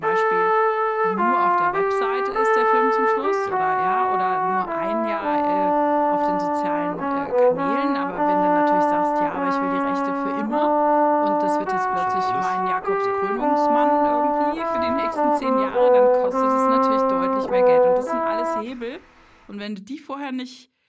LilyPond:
\new Staff \with { instrumentName = "trombone" } { \time 4/4 \tempo 4 = 103 a'2 f'4 g'4 | a'4. g'8 fis'2 | e'4 d'2. | cis'8 b8 cis'4 d'2 |
cis'2 d'2 | fis'2 g'4 d'4~ | d'4 e'4 d'8 c'8 b4 | c'2 b4 e'4 | }